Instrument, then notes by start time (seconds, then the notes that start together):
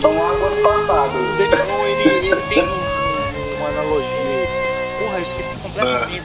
violin
0.01 G#4
1.09 A#4
1.67 C5
2.24 C#5
3.33 C5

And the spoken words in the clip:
São águas passadas. O Dave Grohl, ele, ele fez um, um, uma analogia aí. Porra, eu esqueci completamente é.